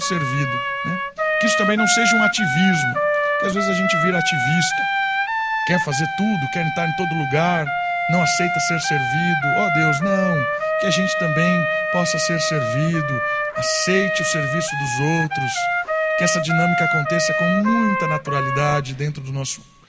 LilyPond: \new Staff \with { instrumentName = "trumpet" } { \time 4/4 \tempo 4 = 102 cis''2 dis''4 f''4 | fis''4 d''4 e''4 fis''4 | g''4 a''4 g''2~ | g''4 f''2 g''4 |
f''4 d''4 dis''2~ | dis''2 d''4 dis''4~ | dis''4 gis''4 g''8 f''8 dis''4 | f''4 dis''4 c''4 cis''4 | }